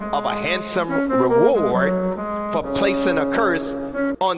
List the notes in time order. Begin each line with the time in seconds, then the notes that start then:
0.00 G#3
0.88 C#4
1.08 C4
1.28 A#3
1.54 G#3
1.73 F#3
2.15 G#3
2.62 C#3
3.92 C#4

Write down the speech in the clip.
of a handsome reward for placing a curse on